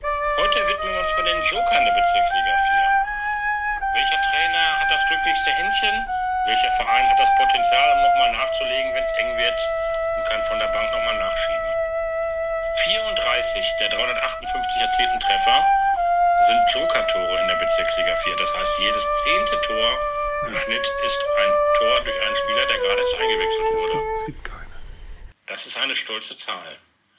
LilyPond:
\new Staff \with { instrumentName = "flute" } { \time 4/4 \tempo 4 = 79 d''4 dis''4 f''4 g''4 | gis''4 g''2. | fis''4 g''4 f''4 e''4~ | e''1~ |
e''2. fis''4 | g''4 f''4 e''2 | d''2. cis''4 | d''4 cis''4 b'8 a'4. | }